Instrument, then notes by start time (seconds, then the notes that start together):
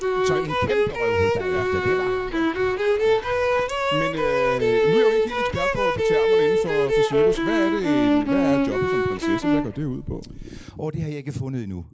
violin
0.00 F#4
0.49 B4
0.67 G#4
0.94 A#4
1.39 F#4
2.31 E4
2.54 F#4
2.77 G#4
2.99 A4
3.23 B4
3.68 C#5
4.17 B4
4.59 A4
5.29 B4
5.54 C#5
5.74 B4
5.97 A4
6.67 G#4
6.88 A4
7.11 A3
7.36 E4
7.82 D4
8.26 C#4
8.71 F#4
9.21 E4
9.41 D4